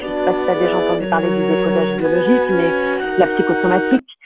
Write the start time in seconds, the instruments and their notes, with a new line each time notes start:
0.00 cello B3, horn D4 F#4, clarinet D5
0.51 horn E4 G#4
0.99 cello F#3, horn F#4 A#4, clarinet C#5
2.01 cello B3, horn B4, clarinet G#5
2.50 cello C#4
2.99 cello D#4, horn A#4, clarinet F#5